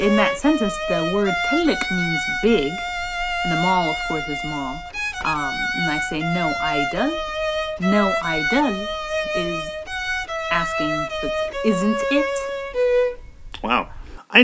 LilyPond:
\new Staff \with { instrumentName = "violin" } { \time 4/4 \tempo 4 = 146 cis''4 dis''2 f''4 | fis''2 f''2~ | f''1 | gis''8 fis''16 gis''16 fis''2 f''4~ |
f''4 dis''2 e''4 | fis''4 dis''2. | fis''4 e''2 dis''4 | cis''2. b'4 | }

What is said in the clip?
in that sentence, the word tillik means big, and the mall, of course, is mall. Um, and I say no idol. No idol is asking the isn't it? Wow. I